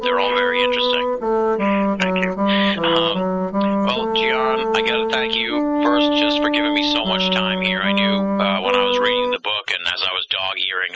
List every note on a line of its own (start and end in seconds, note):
0.00 1.17 B3
1.20 1.57 A3
1.57 1.96 G3
1.98 2.35 F#3
2.35 2.74 G3
2.75 3.13 E3
3.13 3.51 F#3
3.51 3.90 G3
3.94 5.48 A3
5.48 7.03 D4
7.03 7.81 F#3
7.82 8.60 G3
8.62 9.36 B3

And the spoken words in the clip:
they're all very interesting. Thank you. Um, well, Gian, I got to thank you first just for giving me so much time here. I knew uh, when I was reading the book and as I was dog earing